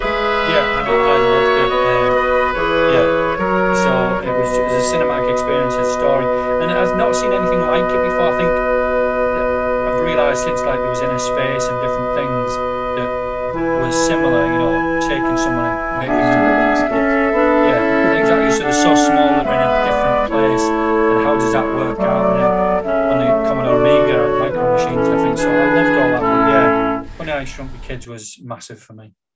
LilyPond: <<
  \new Staff \with { instrumentName = "flute" } { \time 4/4 \tempo 4 = 71 e''2 dis''4 cis''4~ | cis''4 dis''2.~ | dis''1~ | dis''1 |
gis''2. e''4~ | e''2 fis''4 e''8 d''8 | cis''2 d''4 e''4 | d''8 cis''8 b'8 a'8 b'4 a'4 | }
  \new Staff \with { instrumentName = "oboe" } { \time 4/4 b'4 cis''4. b'4. | ais'4 b'2.~ | b'1~ | b'1~ |
b'2. gis'4 | a'2. b'4 | a'1~ | a'2 gis'4 e'4 | }
  \new Staff \with { instrumentName = "clarinet" } { \time 4/4 gis'4 fis'2 gis'4 | fis'1~ | fis'1~ | fis'1 |
e'2. b4 | cis'8 d'8 e'8 cis'8 d'8 cis'8 b4 | e'2 a8 b8 cis'8 a8 | fis'4 b8 cis'8 d'4 cis'4 | }
  \new Staff \with { instrumentName = "bassoon" } { \time 4/4 gis4 ais4 b4 e4 | fis4 b,2.~ | b,1~ | b,1 |
e2 e'4 d'4 | cis'8 b8 cis'8 a8 d'4 gis4 | a4. gis8 fis4 cis4 | d4 e2 a,4 | }
>>